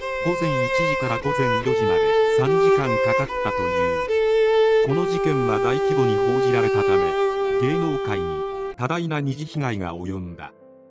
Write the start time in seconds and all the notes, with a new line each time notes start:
0.00 C5
1.23 B4
1.65 A4
2.45 G4
2.84 C5
3.28 B4
4.08 A4
4.89 G4